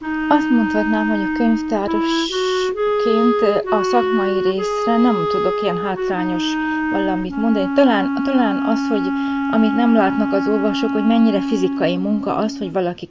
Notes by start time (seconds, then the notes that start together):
0.01 D#4
1.83 E4
2.28 F#4
2.73 G#4
3.63 F#4
4.55 G#4
5.93 F#4
6.12 D#4
7.27 C#4